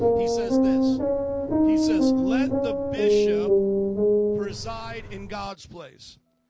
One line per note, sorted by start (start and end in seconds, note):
0.00 0.49 A#3
0.49 0.98 C4
0.99 1.49 C#4
1.50 1.99 D#4
1.99 2.48 C4
2.50 2.97 C#4
2.97 3.46 G#3
3.46 3.96 G3
3.96 4.45 G#3